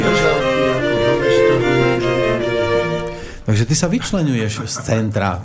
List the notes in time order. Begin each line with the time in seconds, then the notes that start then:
0.00 G#3 G#4 C5 F5
0.21 A#3
0.38 C4 G4 D#5
0.76 D4 F4 D5
0.83 A#4
1.03 D#4
1.18 F4 A4 C5
1.40 D#4
1.59 D4 A#4 F5
1.79 C4
2.00 A#3 C5 D#5
2.20 A3
2.39 A#3 A#4 D5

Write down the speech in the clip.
z Petržalky ako do mesta hovorím, že idem do dediny. Takže ty sa vyčlenuješ z centra.